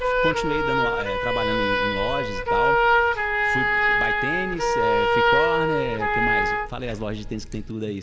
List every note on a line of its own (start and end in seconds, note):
0.00 0.34 B4
0.34 1.04 A#4
1.04 2.45 B4
2.46 3.15 A#4
3.15 4.57 G#4
4.58 5.99 A#4
5.99 6.70 G#4